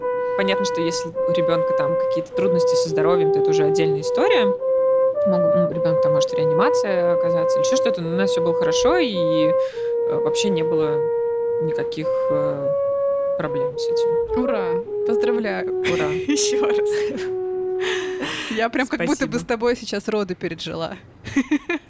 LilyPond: \new Staff \with { instrumentName = "horn" } { \time 4/4 \tempo 4 = 105 b'2 c''2 | b'4 g'2 b'4 | c''4 d''4 c''4 b'4 | c''2 b'2 |
c''4 ais'2.~ | ais'4 c''4 cis''4. b'8 | ais'4 a'16 cis''16 ais'8 gis'4 fis'4~ | fis'8 gis'4. fis'2 | }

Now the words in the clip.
понятно, что если у ребенка там какие-то трудности со здоровьем, то это уже отдельная история ребенок там может реанимация оказаться или еще что-то, но у нас все было хорошо, и э, вообще не было никаких э, проблем с этим. Ура! Поздравляю! Ура! Еще раз. Я прям как будто бы с тобой сейчас роды пережила.